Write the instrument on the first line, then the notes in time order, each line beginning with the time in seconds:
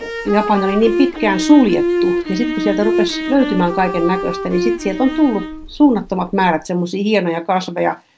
viola
0.00 A#4
0.27 G#4
0.54 G4
0.84 F4
1.16 D#4
1.67 F4
2.25 D#4
2.81 F4
3.09 D#4
3.37 D4
3.68 G4
4.51 F4
4.78 D#4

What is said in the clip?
Japani oli niin pitkään suljettu ja sitten kun sieltä rupesi löytymään kaiken näköistä, niin sitten sieltä on tullut suunnattomat määrät semmoisia hienoja kasveja,